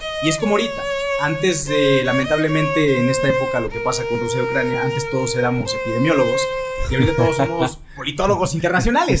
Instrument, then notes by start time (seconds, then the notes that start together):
violin
0.00 D#5
0.39 C#5
1.66 C5
2.04 C#5
2.24 D#5
2.48 C#5
2.86 C5
3.70 A#4
5.65 C5
6.89 A#4